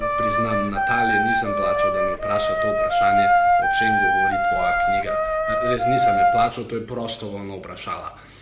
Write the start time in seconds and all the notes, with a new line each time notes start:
0.00 D5
0.74 G5
1.44 D5
2.19 D#5
2.89 F5
3.62 G5
4.31 F5
5.04 D#5
5.77 F5